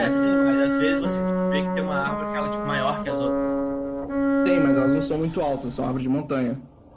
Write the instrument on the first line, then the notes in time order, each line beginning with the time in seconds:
bassoon
0.00 C#4
1.03 F#3
2.05 G#3
3.05 C#3
4.07 C#4